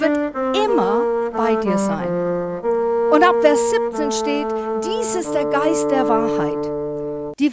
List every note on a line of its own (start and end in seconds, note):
0.00 0.31 D4
0.34 0.66 C4
0.66 1.31 A#3
1.32 1.64 A3
1.64 1.97 G3
1.97 2.61 F3
2.61 3.91 A#3
3.91 5.22 A3
5.22 7.34 D3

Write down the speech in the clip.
wird immer bei dir sein. Und ab Vers 17 steht, dies ist der Geist der Wahrheit. Die